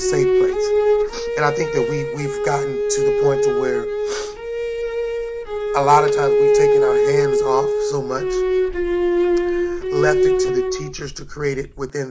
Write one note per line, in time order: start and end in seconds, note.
0.00 0.52 F#4
0.52 1.07 G#4
1.09 2.17 A#4
2.17 4.35 G#4
4.36 5.45 A#4
5.45 8.16 G#4
8.16 8.71 F#4
8.73 9.80 F4
9.80 10.89 F#4